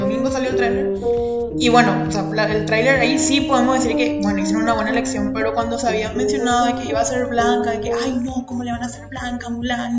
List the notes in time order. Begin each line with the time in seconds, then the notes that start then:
0.00 C4
0.51 G3
1.01 A#3
1.50 D#3
2.99 D#4
3.89 D4
4.39 D#4
4.62 C#4
4.86 C4
5.38 C#4
5.86 F#3
6.14 G#3
6.38 A#3
6.59 C4
6.88 C#4
7.37 G#3
7.85 A#3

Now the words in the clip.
domingo salió el tráiler. Y bueno, o sea, la- el tráiler ahí sí podemos decir que, bueno, hicieron una buena elección, pero cuando se había mencionado de que iba a ser blanca, de que, ay no, ¿cómo le van a hacer blanca a Mulan?